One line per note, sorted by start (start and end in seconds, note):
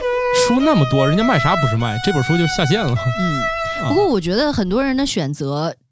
0.00 0.58 B4
0.60 1.18 D#5
1.18 1.76 E5
1.80 2.94 F#5
2.94 4.11 E5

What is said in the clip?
书那么多，人家卖啥不是卖？这本书就下线了。嗯，啊不过我觉得很多人的选择，